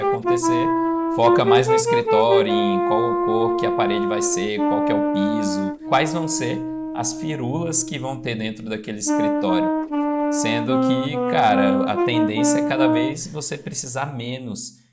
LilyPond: \new Staff \with { instrumentName = "saxophone" } { \time 4/4 \tempo 4 = 146 g'8 f'8 e'2 f'8 g'8 | a'8 ais'8 a'8 g'8 f'2~ | f'2. d'4~ | d'2 dis'2~ |
dis'1~ | dis'2 d'4 dis'4 | d'2 c'4 b4 | c'4 f'8 dis'8 d'4 dis'4 | }